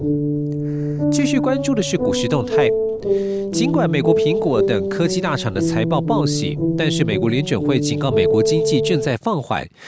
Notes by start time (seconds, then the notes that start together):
0.00 D3
0.98 D4
1.46 C#4
1.98 B3
2.49 A3
3.03 G3
3.51 E3
4.02 A3
4.53 G3
5.02 F#3
5.56 E3
6.04 D3
6.58 E3
7.09 F#3
7.58 D3
8.09 A3